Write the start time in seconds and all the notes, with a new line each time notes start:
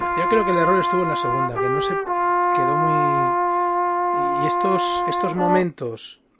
0.00 F4
1.55 G4
2.06 F4
5.37 D4